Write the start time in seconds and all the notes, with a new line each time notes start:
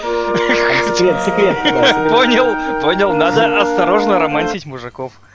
0.00 A#3 F4 A#4 D5
1.02 F#3 A#3 D#5
1.29 F3
1.53 D#3 D#4 F#5
2.03 G5
3.04 A#3 D4 F5
4.30 A3 C5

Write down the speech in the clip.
Там секрет, секрет, да, секрет. Понял, понял, надо осторожно романсить мужиков.